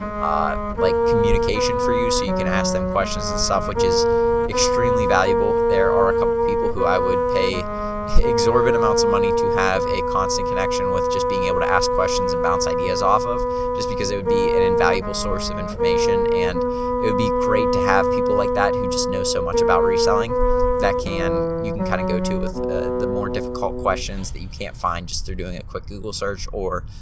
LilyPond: \new Staff \with { instrumentName = "bassoon" } { \time 4/4 \tempo 4 = 80 gis4 ais4 b4 fis4 | gis4 ais4 b4 ais4~ | ais4 b4 gis4 ais4~ | ais4 b2.~ |
b2. ais4 | gis4 ais4 b2~ | b2 ais4 b4 | e4 fis4 b,2 | }